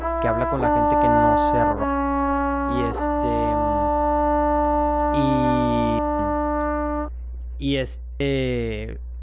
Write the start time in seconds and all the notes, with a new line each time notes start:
0.00 E4
0.61 D4
1.76 C#4
2.98 D4